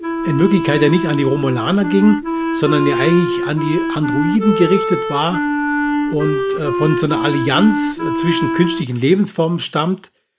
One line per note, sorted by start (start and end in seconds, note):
0.00 1.76 E4
1.79 2.22 D4
2.22 2.63 E4
2.63 3.51 F4
3.53 3.97 E4
3.99 4.38 D4
4.38 5.26 A4
5.30 6.16 D4
6.16 6.60 G4
6.62 7.05 F4
7.05 7.50 E4
7.50 7.94 D4
7.95 8.83 E4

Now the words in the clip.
in Wirklichkeit ja nicht an die Romulaner ging, sondern ja eigentlich an die Androiden gerichtet war und äh, von so einer Allianz äh, zwischen künstlichen Lebensformen stammt,